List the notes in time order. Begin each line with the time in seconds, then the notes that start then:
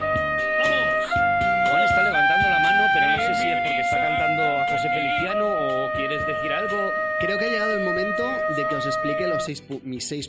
0.00 D#5
1.10 F5
2.13 G5
3.17 F5
5.28 D#5